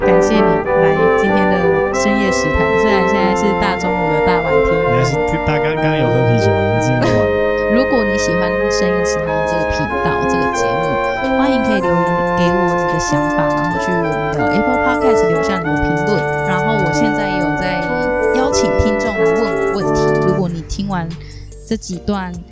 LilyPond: <<
  \new Staff \with { instrumentName = "trumpet" } { \time 4/4 \tempo 4 = 94 g'4 d''2 e''4~ | e''4 f''2.~ | f''4 g''2 dis''4~ | dis''2~ dis''8 gis''4.~ |
gis''8 g''2 a''4.~ | a''2 g''8 f''4 e''8~ | e''8 fis''2.~ fis''8~ | fis''4 e''2 d''4 | }
  \new Staff \with { instrumentName = "horn" } { \time 4/4 d'4 g'2. | a'2 ais'4 c''4 | ais'2. c''4~ | c''2.~ c''8 gis'8~ |
gis'8 cis''4 c''2~ c''8~ | c''8 d''4 a'2~ a'8~ | a'1 | b'2 a'8 g'8 fis'4 | }
  \new Staff \with { instrumentName = "trombone" } { \time 4/4 b8 a8 b8 c'8 d'8 b8 c'4~ | c'2 d'4 c'8 f'8 | d'4 dis'2.~ | dis'4. gis'4 dis'4 f'8~ |
f'4. e'4 f'4.~ | f'4. e'4 d'4. | cis'8 d'2.~ d'8~ | d'2 cis'4 a4 | }
  \new Staff \with { instrumentName = "tuba" } { \time 4/4 g8 fis8 g8 a8 b8 g8 c'8 b8 | a8 g8 f4 ais4 a4 | ais4 dis8 f8 g8 dis8 gis4~ | gis2.~ gis8 cis'8 |
c'8 ais4 c'4 f4 f'8~ | f'8 d'4 cis'4 d'4 a8~ | a8 d2 d'4 cis'8 | b8 a8 g4 a4 d4 | }
>>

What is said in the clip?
感谢你来今天的深夜食谈，虽然现在是大中午的大白天，我们大刚刚刚有喝啤酒，你今天就晚了。如果你喜欢深夜食堂的这个频道、这个节目，欢迎可以留言给我你的想法，然后去我们的 Apple Podcast 留下你的评论。然后我现在也有在邀请听众来问我问题。如果你听完这几段